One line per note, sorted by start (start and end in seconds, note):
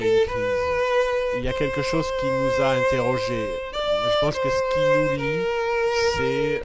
0.00 0.27 A4
0.27 1.42 B4
1.47 3.73 C5
3.73 4.30 D5
4.33 5.17 C5
5.17 6.61 A#4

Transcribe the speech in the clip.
a une crise. Il y a quelque chose qui nous a interrogés. Je pense que ce qui nous lie, c'est